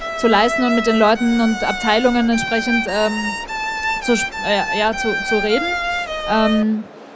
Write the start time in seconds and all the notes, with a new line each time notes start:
0.00 E5
1.15 F#5
2.32 G5
2.87 A#5
3.47 A5
4.01 G5
4.31 A5
4.92 G5
5.48 F5
6.06 D#5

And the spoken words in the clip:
zu leisten und mit den Leuten und Abteilungen entsprechend ähm, zu, äh, ja, zu, zu reden. Ähm,